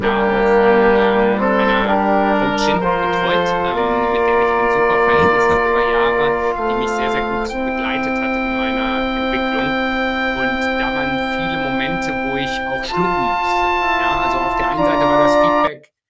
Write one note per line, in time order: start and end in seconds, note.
0.00 2.79 G3
0.00 1.38 A#3
0.00 1.87 D4
0.00 1.40 G4
1.38 1.84 C4
1.38 1.87 A4
1.87 2.80 D4
1.87 2.34 G4
1.87 2.80 A#4
2.37 3.29 A#4
2.80 3.73 F3
2.80 7.50 F4
2.80 3.74 C5
3.29 3.76 A4
3.73 6.54 A#3
3.73 6.56 A#4
3.73 6.54 D5
6.54 7.50 A3
6.54 14.76 C5
6.54 7.48 F5
7.48 12.89 C4
7.48 12.89 E4
7.48 12.87 G5
12.88 13.80 F4
12.88 15.67 F4
12.88 14.75 A5
13.80 14.74 E4
14.76 15.67 D4
14.76 15.67 D5
14.76 15.67 A#5